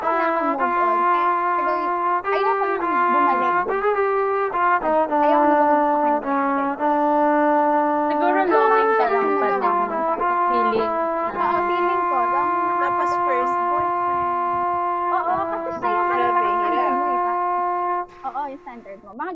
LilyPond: \new Staff \with { instrumentName = "trombone" } { \time 4/4 \tempo 4 = 106 e'4 f'2. | g'4 f'4. g'16 gis'16 g'4 | f'8 dis'8 d'2 cis'4 | d'2. a'4 |
g'4 f'8 e'8 f'4 e'4 | f'1~ | f'2. e'4 | f'1 | }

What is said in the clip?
ako nakaka-move on. Pero, ayoko nang bumalik. Mm-mm. Ayoko nang bumalik sa kanya. Ganon. Siguro mga longing ka lang na pa din, no? Sa feelings na... Oo, feeling ko. Long, mga Tapos first boyfriend. Oo, Oo. kasi siya yung ano, Grabe, parang standard hirap. mo eh. Oo, yung standard mo. Mga